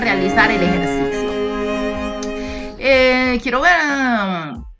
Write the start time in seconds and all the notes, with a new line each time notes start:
0.00 C#3 C#4 G#4 F5
0.28 D#3
0.56 F3
0.84 C#3
1.09 G#3 C4 D#5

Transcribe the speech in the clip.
Realizar el ejercicio. Eh, quiero ver.